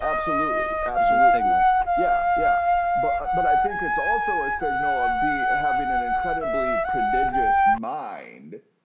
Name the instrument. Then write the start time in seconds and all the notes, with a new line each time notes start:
flute
0.00 D#5
0.93 F5
1.38 F#5
1.85 F5
3.22 F#5
3.67 G#5
4.59 F#5
6.40 E5
6.84 F#5
7.32 G5